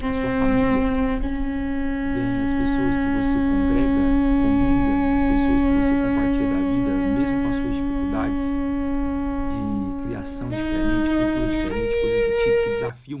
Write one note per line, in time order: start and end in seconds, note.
0.00 1.20 C4
1.21 10.49 C#4
10.49 11.69 D#4
11.70 12.89 A#4